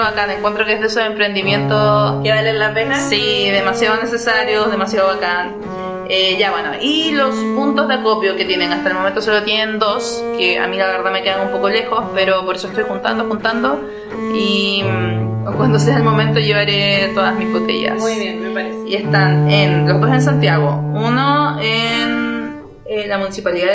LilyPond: \new Staff \with { instrumentName = "double bass" } { \time 4/4 \tempo 4 = 85 gis2 cis2 | cis'8 b8 ais4 b8 a8 gis4 | fis4 gis4 a2 | d'4 gis4 ais2 |
b4 fis4 b8 a8 gis4 | a4 a,4 d2 | a2. d4~ | d2. d'4 | }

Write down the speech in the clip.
bacán, encuentro que es de esos emprendimientos ¿Que vale la pena? Sí, demasiado necesarios, demasiado bacán. Eh, ya bueno, y los puntos de acopio que tienen, hasta el momento solo tienen dos, que a mí la verdad me quedan un poco lejos, pero por eso estoy juntando, juntando, y mm, cuando sea el momento llevaré todas mis botellas. Muy bien, me parece. Y están en, los dos en Santiago, uno en eh, la municipalidad